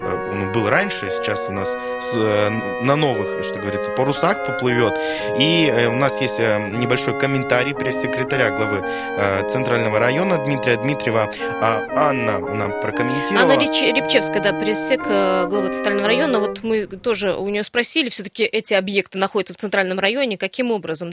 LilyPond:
<<
  \new Staff \with { instrumentName = "trumpet" } { \time 4/4 \tempo 4 = 116 cis''2. dis''4~ | dis''1 | f''4 g''4 gis''2~ | gis''4 f''2 dis''4 |
f''4 g''4 gis''2~ | gis''2 g''4 dis''4 | f''8 fis''8 gis''4 g''2~ | g''4 f''4 dis''4 d''4 | }
  \new Staff \with { instrumentName = "horn" } { \time 4/4 ais'2 cis''4 b'4~ | b'2 cis''4 c''4 | cis''8 c''8 ais'4 c''2~ | c''4 gis'2.~ |
gis'4 ais'4 c''2~ | c''2 ais'4 gis'4~ | gis'4 ais'2.~ | ais'4 b'4 c''4. b'8 | }
  \new Staff \with { instrumentName = "trombone" } { \time 4/4 fis'1~ | fis'2 ais'4 gis'4~ | gis'4 dis'2.~ | dis'4 cis'2 dis'4 |
cis'2 dis'2~ | dis'2 cis'4 dis'4 | cis'8 dis'8 f'4 dis'2~ | dis'4 f'4 g'4 gis'8 g'8 | }
  \new Staff \with { instrumentName = "tuba" } { \time 4/4 fis2 ais4 b4~ | b2 g4 gis4 | cis'4 dis'4 gis2~ | gis4 cis2 c'4 |
cis'4 ais4 gis2~ | gis2 ais4 c'4 | cis'4 d'4 dis'4 dis4 | dis'4 d'4 c'4 f8 g8 | }
>>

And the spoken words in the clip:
Э, он был раньше, сейчас у нас э, на новых, что говорится, парусах поплывет. И у нас есть небольшой комментарий пресс-секретаря главы Центрального района Дмитрия Дмитриева. А Анна у нас прокомментировала. Анна Репчевская, да, пресс-сек главы Центрального района. Вот мы тоже у нее спросили, все-таки эти объекты находятся в Центральном районе, каким образом,